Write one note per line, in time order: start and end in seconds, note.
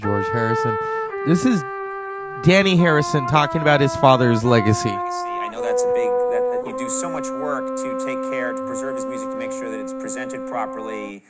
0.03 1.10 A4
1.10 2.76 G4
2.78 3.33 F4
3.35 4.43 E4
4.43 5.55 F4
5.55 6.66 B3
6.68 11.11 C4